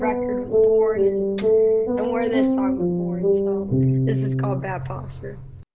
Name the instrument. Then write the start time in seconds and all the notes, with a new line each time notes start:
tuba
0.00 B3
0.51 A3
0.95 G3
1.42 A3
1.86 B3
2.32 C4
2.78 F3
3.21 G3
3.70 C3